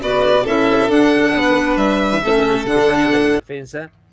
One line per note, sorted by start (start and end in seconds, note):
0.00 0.45 B3
0.00 0.44 F#4
0.00 0.44 B4
0.00 0.46 D5
0.44 0.88 C#4
0.44 0.88 E4
0.44 1.32 A4
0.44 0.90 E5
0.88 1.32 D4
0.88 2.21 D4
0.88 1.77 F#5
1.33 1.76 B3
1.33 2.21 B4
1.76 2.20 G3
1.76 2.65 E5
2.22 2.66 A3
2.22 2.65 C#4
2.22 3.40 A4
2.65 3.40 D3
2.65 3.40 D4
2.65 3.40 F#5